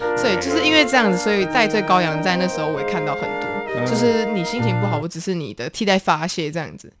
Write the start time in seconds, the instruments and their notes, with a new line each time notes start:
0.00 tuba A#3, trombone D4, horn F4, trumpet A#4
0.45 tuba A3, trombone C4, trumpet F5
0.91 tuba A#3, trombone D4, horn A#4
1.34 tuba D#3, trombone D#4, trumpet G5
1.84 tuba D#4
2.09 tuba D4
2.28 tuba C4, horn C5
2.50 tuba A#3
2.75 tuba G#3, trumpet F5
3.19 trombone D4, horn A#4
3.65 tuba G3, trombone D#4, trumpet D#5
3.88 tuba G#3, trumpet F5
4.08 tuba A#3
4.58 tuba A#2, trombone D4
4.80 horn G#4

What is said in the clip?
所以就是因为这样子，所以在最高阳在那时候我也看到很多，嗯就是你心情不好，我只是你的替代发泄这样子。